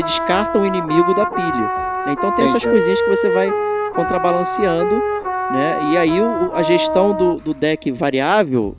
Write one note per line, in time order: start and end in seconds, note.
0.00 0.87 E4
0.88 1.31 F4
1.33 2.17 F#4
2.17 2.60 F4
2.62 3.47 A#4
3.47 3.91 G#4
3.93 4.78 F#4
4.78 5.21 G#4
5.24 6.07 F#4
6.07 6.50 E4
6.50 7.37 D#4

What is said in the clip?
descarta o inimigo da pilha. né? Então tem essas Entendi. coisinhas que você vai contrabalanceando, né? E aí o- a gestão do, do deck variável,